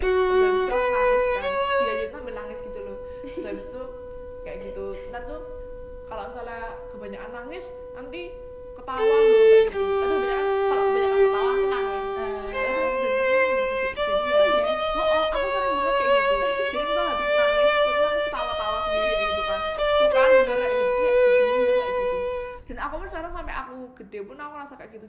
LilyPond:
\new Staff \with { instrumentName = "violin" } { \time 4/4 \tempo 4 = 85 fis'4 b'4 cis''4 b'4~ | b'1~ | b'1~ | b'8. a'4 g'2~ g'16~ |
g'4.~ g'16 c''2 d''16~ | d''8. dis''4 cis''2 d''16~ | d''2 dis''2 | d''8 c''8 b'2. | }